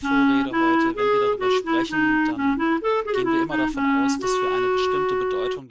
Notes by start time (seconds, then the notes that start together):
0.02 C#4
0.49 E4
0.94 G#4
1.37 F#4
1.63 E4
1.89 D#4
2.34 C#4
2.56 E4
2.81 A4
3.05 G#4
3.13 F#4
3.23 E4
3.48 D#4
3.73 C#4
4.19 F#4